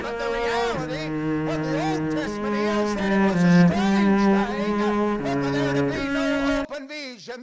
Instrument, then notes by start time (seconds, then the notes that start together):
cello
0.00 A#3
0.76 D#3
2.24 G#3
2.99 G3
3.33 F3
3.73 G3
4.46 G#3
5.19 C#3
5.96 C#4